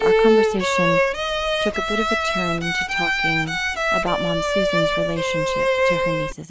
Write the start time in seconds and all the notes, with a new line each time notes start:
0.00 A4
0.59 C#5
1.14 D#5
1.74 E5
2.60 F#5
2.88 G5
3.47 F#5
3.76 E5
4.06 D5
5.16 C5